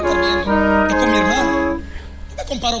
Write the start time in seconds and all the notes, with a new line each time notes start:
0.00 C#3 F4 G#4 C#5
0.44 G3 D#4 A#4 D#5
0.89 G#3 G#4 C5
1.34 C#3 E4 C#5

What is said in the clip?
estar viendo, es con mi hermano? Yo me comparo